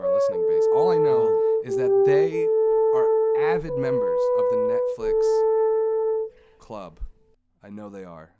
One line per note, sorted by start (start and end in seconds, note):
0.00 0.32 C#5
0.32 1.65 A4
1.66 2.30 G4
2.30 3.63 A4
3.66 4.98 B4
4.98 6.32 A4